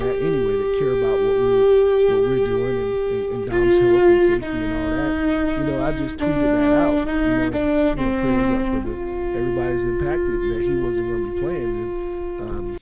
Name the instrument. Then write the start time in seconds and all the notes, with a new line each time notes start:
viola
0.00 G4
3.51 F4
4.40 D#4
6.20 D4
7.06 D#4
7.52 D4
7.96 C4
8.84 F4